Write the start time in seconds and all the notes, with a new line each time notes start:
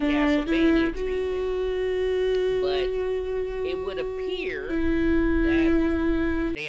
0.00 D4
0.46 E4
0.95 F#4
4.68 E4